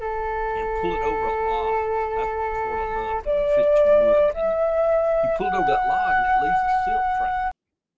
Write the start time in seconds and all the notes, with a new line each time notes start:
0.00 A4
3.25 D5
4.33 E5
5.38 F#5